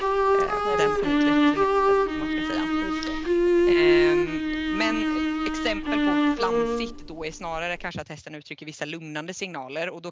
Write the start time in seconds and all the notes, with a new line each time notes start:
0.00 G4
0.48 G#4
1.04 D4
1.55 G4
2.06 D#4
3.25 F4
4.26 D#4
5.86 D4
6.37 A#3